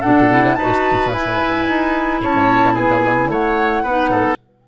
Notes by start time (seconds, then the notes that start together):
0.00 D4 A4 F#5
0.30 E4
0.54 D#4 B4 A5
0.60 F#4
1.11 E4 G#5
1.67 D#4
2.22 C#4 C#5 A5
2.73 B3 G#4 G#5
3.27 A3 C#5 F#5
3.83 B3 D#4 B4
4.10 A4